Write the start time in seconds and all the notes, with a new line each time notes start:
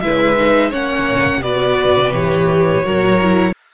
0.00 G#3 E4 B4 E5
0.36 D#4
0.70 A#3 C#4 C#5 F#5
1.41 B3 F#4 B4 D5
2.12 E3 G4 C#5
2.82 F#3 F#4 A#4
3.22 E4